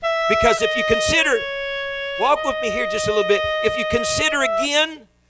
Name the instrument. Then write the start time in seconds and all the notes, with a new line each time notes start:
clarinet
0.02 E5
0.59 D#5
1.17 C#5
2.34 D#5
4.38 E5